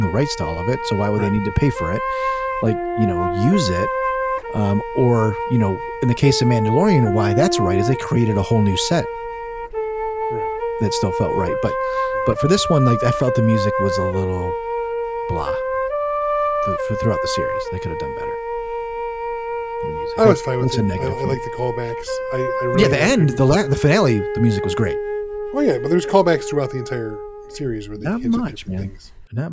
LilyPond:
\new Staff \with { instrumentName = "flute" } { \time 4/4 \tempo 4 = 68 ais'2 c''4 f'4 | c''4 ais'2 a'4 | f'4 ais'2 a'4 | ais'4 c''4 d''4 c''4 |
ais'4. c''8 d''4 c''4 | ais'1~ | ais'4 c''4 gis'2~ | gis'1 | }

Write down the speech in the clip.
the rights to all of it, so why would they need to pay for it? Like you know, use it. Um, or you know, in the case of Mandalorian, why that's right is they created a whole new set Right. that still felt right. But Yeah. but for this one, like I felt the music was a little blah. The, for throughout the series, they could have done better. for the music. I was fine with That's it. I, I like the callbacks. I, I really yeah, the end, the la- the finale, the music was great. Oh yeah, but there's callbacks throughout the entire series where they Not much, different man. things. Not